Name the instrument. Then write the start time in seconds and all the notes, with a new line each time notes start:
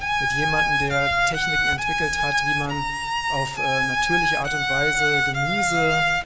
violin
0.00 G#5
0.90 F5
1.33 F#5
1.77 G#5
2.69 A#5
3.56 G#5
4.44 F#5
5.34 F5